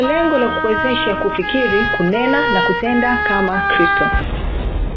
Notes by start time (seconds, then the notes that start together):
0.01 D#4
1.41 G#4
2.12 A#4
2.84 G#4
3.51 G4